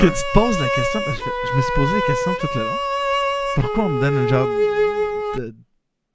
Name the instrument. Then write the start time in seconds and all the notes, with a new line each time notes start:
violin
0.00 C#5
1.20 B4
2.39 C#5
3.61 G#4